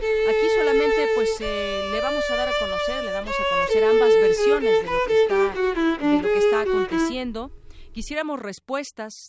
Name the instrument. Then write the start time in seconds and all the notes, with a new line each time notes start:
violin
0.00 A4
1.41 D5
3.26 C#5
3.68 A4
4.37 G#4
4.60 A4
4.86 B4
5.07 A4
5.29 G4
5.55 F#4
5.75 E4
6.00 D4
6.22 G#4
6.65 F#4
6.91 E4